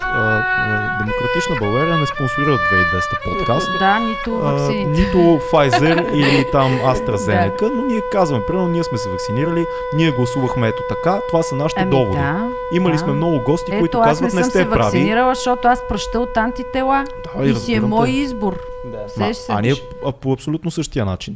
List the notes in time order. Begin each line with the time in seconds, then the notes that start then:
0.00 F#4
1.07 B4
1.62 C#5
2.14 D5
3.20 C#5
4.28 B4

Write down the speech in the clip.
А, а, Демократична България не спонсорира 2200 подкаст. Да, нито А, ваксините. нито Pfizer или там AstraZeneca, но ние казваме, примерно ние сме се вакцинирали, ние гласувахме ето така, това са нашите Ами доводи. да, Имали да. сме много гости, Ето, които аз казват не не съм сте се прави. вакцинирала, защото аз пръща от антитела Да, и си е мой избор. Да. Ма, а ние а, по абсолютно същия начин.